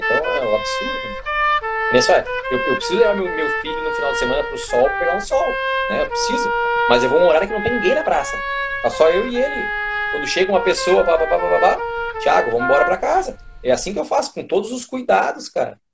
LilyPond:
\new Staff \with { instrumentName = "oboe" } { \time 4/4 \tempo 4 = 148 a'8 b'8 c''2 d''4 | a'4. b'8 c''4 ais'4 | a'4 ais'2~ ais'8 gis'8 | g'4 c''2 ais'4~ |
ais'2~ ais'8 gis'4. | cis''2 c''4 gis'4~ | gis'2 ais'8 c''8 f'8 g'8 | a'4 ais'4 a'4 f'4 | }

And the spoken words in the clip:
Então é um absurdo, né? Pensa, eu, eu preciso levar meu, meu filho no final de semana pro sol para pegar um sol, né? Eu preciso. Mas eu vou um horário que não tem ninguém na praça. Tá só eu e ele. Quando chega uma pessoa, pá, pá, Tiago, vamos embora para casa. É assim que eu faço, com todos os cuidados, cara.